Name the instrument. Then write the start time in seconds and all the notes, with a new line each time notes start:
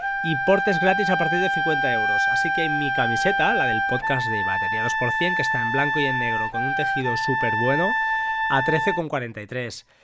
clarinet
0.00 G5
4.00 A5
6.52 G5
7.02 A5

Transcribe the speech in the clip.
y portes gratis a partir de 50 euros. Así que mi camiseta, la del podcast de Batería 2%, que está en blanco y en negro con un tejido súper bueno, a 13,43.